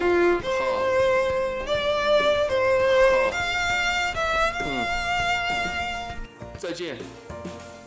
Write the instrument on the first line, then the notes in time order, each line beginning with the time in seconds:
violin
0.00 F4
0.43 C5
1.66 D5
2.48 C5
3.31 F5
4.14 E5
4.52 F5